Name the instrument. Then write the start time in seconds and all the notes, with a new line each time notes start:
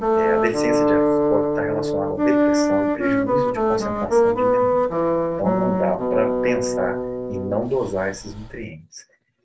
bassoon
0.00 A3
0.52 D3
2.16 D4
2.98 C#4
3.25 B3
3.55 A3
3.79 G#3
4.09 A#3
4.34 B3
4.89 E3
5.43 F#3
5.97 B2